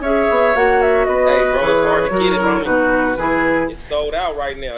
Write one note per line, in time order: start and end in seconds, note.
0.00 0.26 C#4
0.00 0.55 G#4
0.00 1.06 C#5
0.00 0.55 E5
0.29 0.55 B3
0.55 1.06 A#3
0.55 1.59 F#4
0.55 0.81 F#5
0.81 1.05 E5
1.05 1.59 B3
1.05 2.12 B4
1.05 1.57 D#5
1.59 2.10 E3
1.59 2.09 G#4
1.59 2.65 C#5
2.09 2.62 F#3
2.09 2.36 F#4
2.09 2.64 A#4
2.38 2.62 E4
2.62 3.17 B2
2.62 3.14 D#4
2.62 3.17 F#4
2.62 3.70 B4
3.17 3.69 E3
3.17 3.71 E4
3.17 3.71 G#4